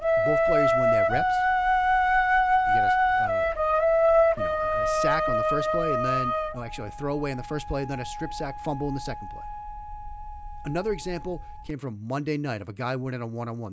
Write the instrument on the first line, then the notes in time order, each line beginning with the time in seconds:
flute
0.00 E5
1.09 F#5
3.26 E5
3.55 D#5
3.79 E5
4.36 D#5
6.53 G#5